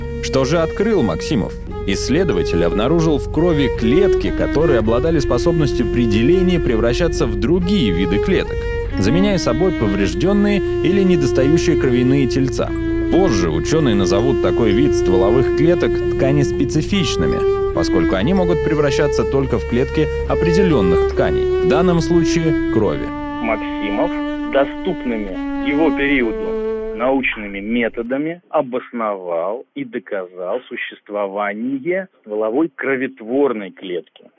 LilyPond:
\new Staff \with { instrumentName = "viola" } { \time 4/4 \tempo 4 = 71 ais'2 gis'2 | ais'8 fis'8 dis'8 f'16 fis'16 f'2~ | f'4 gis'4 ais'8 cis'8 dis'4 | f'2. e'4 |
f'1 | g'4 e'8 a'4. ais'4 | a'8 g'8 fis'4 e'4 d'4~ | d'2 cis'4 a4 | }